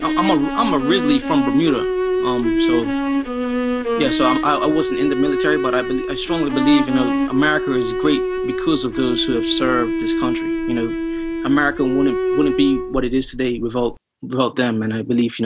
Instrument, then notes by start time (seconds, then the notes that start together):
viola
0.01 D#4
0.39 C#4
0.79 B3
1.21 C#4
1.64 F#4
2.43 E4
2.82 C#4
3.25 B3
3.84 A#3
4.04 D#4
4.43 F#4
6.27 E4
6.50 D4
6.87 C#4
7.30 F#4
8.92 E4
11.75 F#4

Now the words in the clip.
I'm a I'm originally from Bermuda. Um, so yeah, so I I wasn't in the military, but I believe I strongly believe you know America is great because of those who have served this country. You know, America wouldn't wouldn't be what it is today without without them, and I believe you